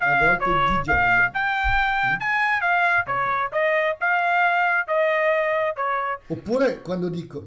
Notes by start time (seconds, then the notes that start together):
0.00 F5
0.40 C#5
0.87 F5
1.34 G5
2.19 G#5
2.61 F5
3.06 C#5
3.52 D#5
4.00 F5
4.87 D#5
5.76 C#5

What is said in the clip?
a volte di gioia, hm? ok? Oppure quando dico